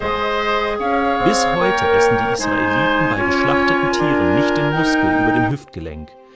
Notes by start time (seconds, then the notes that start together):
0.00 G#3 G#4 C5 D#5
0.79 C#4 C#5 F5
1.18 C4
1.59 A#3 A#4 G5
2.38 G#3 D#4 C5 G#5
3.15 C#4 F4 C#5
3.91 A#4
3.98 D4
4.71 D#4 G5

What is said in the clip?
war. Bis heute essen die Israeliten bei geschlachteten Tieren nicht den Muskel über dem Hüftgelenk,